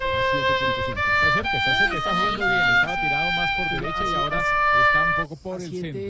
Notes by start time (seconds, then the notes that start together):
0.00 C5
0.95 D5
1.43 G5
1.90 D#5
2.39 F5
2.86 G5
3.83 D#5
4.30 D5